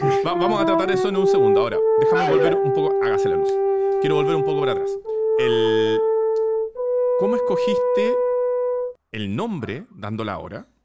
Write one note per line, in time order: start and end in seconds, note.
0.00 0.28 G4
0.30 0.56 F4
0.56 0.82 E4
0.82 1.10 F#4
1.11 1.67 G4
1.70 2.23 A4
2.23 5.03 G4
5.04 6.73 A4
6.75 8.95 B4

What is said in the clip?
Va- vamos a tratar eso en un segundo. Ahora, déjame Ah, volver un poco. Hágase la luz. Quiero volver un poco para atrás. El, ¿Cómo escogiste el nombre dando la hora?